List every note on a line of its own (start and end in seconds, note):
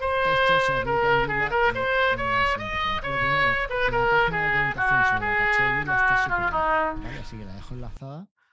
0.00 0.85 C5
0.85 1.28 A#4
1.28 1.49 G#4
1.50 1.72 A#4
1.75 2.17 C5
2.17 2.58 C#5
2.58 3.01 D#5
3.02 3.67 C#5
3.69 3.91 B4
3.91 4.31 A#4
4.31 4.74 G#4
4.76 5.20 F#4
5.20 5.85 G#4
5.86 6.29 F#4
6.29 6.50 F4
6.51 6.94 D#4